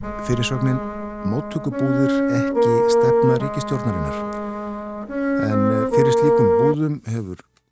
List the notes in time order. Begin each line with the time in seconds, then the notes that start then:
0.02 G#3
1.70 C#4
2.54 A#3
3.38 G#3
5.07 C#4
5.49 C4
5.90 A#3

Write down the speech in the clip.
fyrirsögnin móttökubúðir ekki stefna ríkistjórnarinnar en uh, fyrir slíkum búðum hefur